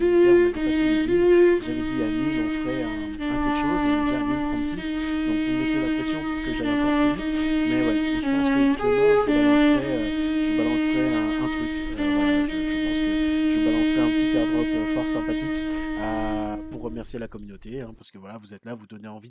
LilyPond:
\new Staff \with { instrumentName = "viola" } { \time 4/4 \tempo 4 = 113 f'4 dis'4 f'4 dis'4~ | dis'2 d'2~ | d'4 dis'2.~ | dis'8 d'4 dis'2 cis'8~ |
cis'8 gis'4 d'4 dis'4.~ | dis'2~ dis'8 d'4 dis'8~ | dis'1~ | dis'1 | }